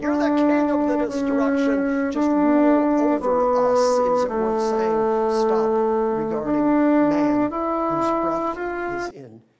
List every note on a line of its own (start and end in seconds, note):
0.00 1.07 D4
1.07 2.13 C#4
2.13 3.20 D4
3.20 4.27 B3
4.28 6.42 A3
6.43 7.50 D4
7.50 8.55 E4
8.55 9.08 F4